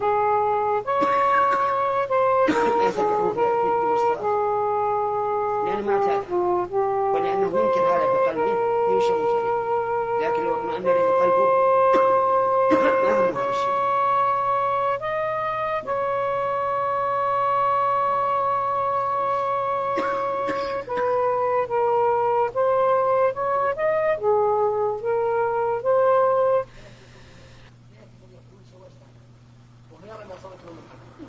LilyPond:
\new Staff \with { instrumentName = "saxophone" } { \time 4/4 \tempo 4 = 72 gis'4 cis''4. c''8 ais'8 gis'8 | ais'4 gis'2 g'8 f'8 | g'4 c''4 ais'2~ | ais'4 c''2. |
cis''2 dis''4 cis''4~ | cis''1~ | cis''4 b'4 ais'4 c''4 | cis''8 dis''8 gis'4 ais'4 c''4 | }